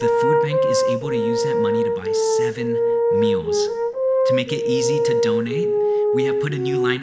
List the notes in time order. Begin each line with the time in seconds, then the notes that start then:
0.00 A#4
0.49 C5
1.01 A#4
2.02 A4
2.56 A#4
3.44 G#4
3.67 A#4
3.93 C5
4.47 A#4
5.46 G#4
6.49 F#4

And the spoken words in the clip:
the food bank is able to use that money to buy seven meals. To make it easy to donate, we have put a new line